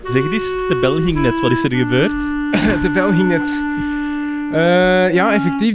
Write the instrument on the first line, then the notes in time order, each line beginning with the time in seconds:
clarinet
0.03 F#4
1.12 E4
1.70 D4
5.11 C#4